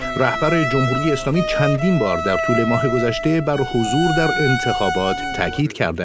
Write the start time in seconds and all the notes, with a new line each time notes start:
0.01 E5
1.34 D#5
1.78 E5
3.51 F#5